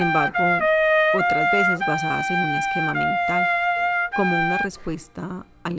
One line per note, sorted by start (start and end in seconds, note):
0.00 0.29 G5
0.34 0.60 F5
0.60 1.18 D#5
1.18 1.77 F5
1.80 2.94 G5
2.94 4.10 F5
4.11 4.69 G5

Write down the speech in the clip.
embargo, otras veces basadas en un esquema mental, como una respuesta al